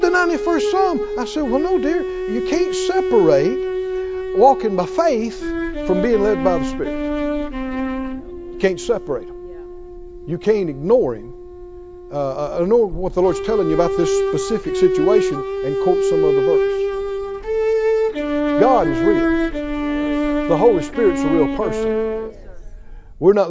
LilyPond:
\new Staff \with { instrumentName = "viola" } { \time 4/4 \tempo 4 = 86 gis'2 fis'2~ | fis'2.~ fis'8. e'16~ | e'16 d'8 c'4 d'4 c'4 f'16~ | f'1~ |
f'2. g'4~ | g'4 fis'4 g'2~ | g'4 a'4 d'4 e'4 | d'2 cis'4 a4 | }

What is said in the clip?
the 91st Psalm. I said, Well, no, dear, you can't separate walking by faith from being led by the Spirit. You can't separate them. You can't ignore him uh, I know what the Lord's telling you about this specific situation and quote some other verse. God is real. Yes. The Holy Spirit's a real person. Yes. We're not